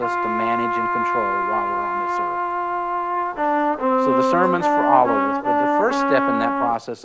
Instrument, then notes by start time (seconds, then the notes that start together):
trombone
0.01 F4
3.36 D4
3.79 C4
4.60 D4
5.04 C#4
5.43 D4
5.88 C#4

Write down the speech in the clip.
us to manage and control while we're on this earth. So the sermon's for all of us. But the first step in that process,